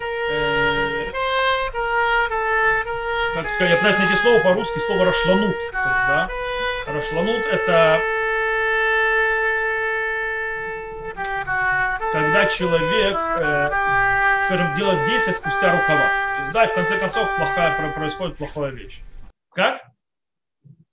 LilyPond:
\new Staff \with { instrumentName = "oboe" } { \time 4/4 \tempo 4 = 105 ais'2 c''4 ais'4 | a'4 ais'4 gis'2 | ais'2 fis'4 b'4 | a'1~ |
a'2.~ a'8 g'8 | fis'4 a'4 b'4 e'8 fis'8 | g'2 a'4 g'4~ | g'4 a'4 g'2 | }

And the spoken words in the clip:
э, как сказать, я пытаюсь найти слово по-русски, слово рашланут. То есть, да, рашланут это когда человек, э, скажем, делает действие спустя рукава. То есть, да, и в конце концов плохая, происходит плохая вещь. Как?